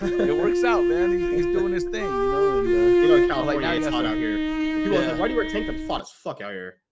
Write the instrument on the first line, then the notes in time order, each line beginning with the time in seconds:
viola
0.02 F4
1.99 G4
2.65 F4
3.31 D#4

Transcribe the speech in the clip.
it works out, man. He's he's doing his thing. You know, and uh, you know, in California, like, it's hot some... out here. And people yeah. are like, why do you wear tank tops? It's hot as fuck out here.